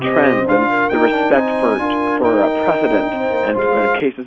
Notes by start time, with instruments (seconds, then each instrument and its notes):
0.00 tuba C4, trombone G4, horn C5, trumpet D#5
0.45 tuba D4, trombone F4, trumpet F5
0.69 horn A#4
0.89 tuba D#4, trombone D#4, trumpet G5
1.11 trombone D4
1.32 tuba C4, trombone D#4, horn C5, trumpet G#5
1.78 tuba D4, trombone F4, horn A#4
2.21 trombone D#4, tuba D#4, trumpet G5
2.90 tuba D4
3.11 tuba C4, horn C5
3.30 tuba A#3
3.54 tuba G#3, trombone F4, trumpet F5